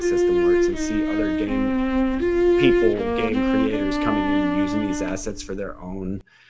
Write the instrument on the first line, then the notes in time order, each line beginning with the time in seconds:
viola
0.00 F4
0.73 D#4
1.47 C4
2.20 F4
2.98 A#3
3.32 C4
3.71 D4